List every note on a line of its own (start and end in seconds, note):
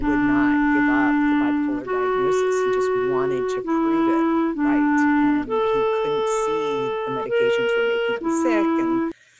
0.01 1.83 D4
1.84 3.64 F#4
3.64 4.54 E4
4.54 5.45 D4
5.47 7.28 A4
7.28 8.19 A#4
8.20 9.11 E4